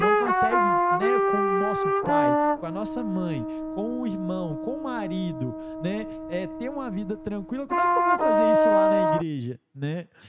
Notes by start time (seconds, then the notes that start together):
0.00 G#4
0.27 F#4
0.51 F4
1.00 G4
2.05 D4
2.57 D#4
7.69 F4
8.19 D#4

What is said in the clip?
não consegue, né, com o nosso pai, com a nossa mãe, com o irmão, com o marido, né, é, ter uma vida tranquila. Como é que eu vou fazer isso lá na igreja, né?